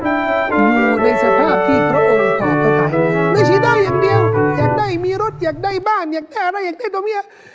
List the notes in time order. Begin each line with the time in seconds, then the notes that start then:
0.00 D4 E4 E5 G5
0.25 C#4
0.48 D4 F4 A4 F5
0.75 G4 B4
0.96 A3 A4 C#5 E5
1.23 G3
1.45 F#3 D5 F#5
1.71 D3
1.93 A3 C#5 E5
2.16 G4
2.41 D3 F#4 A4 D5
2.89 E3 B3 G#4 E5
3.13 C#4
3.35 B2 D4 F#4 D5
3.62 G#4
3.84 C#3 E4 A4 C#5
4.09 A2
4.32 D3 F#4 B4
4.59 B2 D4 G#4
4.69 F#4